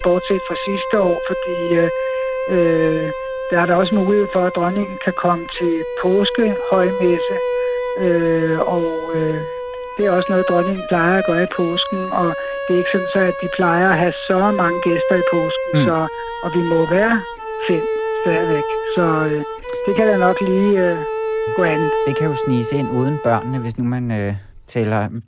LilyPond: \new Staff \with { instrumentName = "violin" } { \time 4/4 \tempo 4 = 81 c''1~ | c''2.~ c''8 b'8~ | b'1~ | b'4. cis''4 dis''4 cis''8~ |
cis''2.~ cis''8 c''8~ | c''4. ais'2 a'8~ | a'2~ a'8 b'4. | a'1 | }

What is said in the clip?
bortset fra sidste år, fordi øh, øh, der er der også mulighed for, at dronningen kan komme til påskehøjmesse, øh, og øh, det er også noget, dronningen plejer at gøre i påsken, og det er ikke sådan, så, at de plejer at have så mange gæster i påsken, Mm. så, og vi må være fem stadigvæk. Så øh, det kan da nok lige øh, gå an. Det kan jo snige ind uden børnene, hvis nu man øh, tæller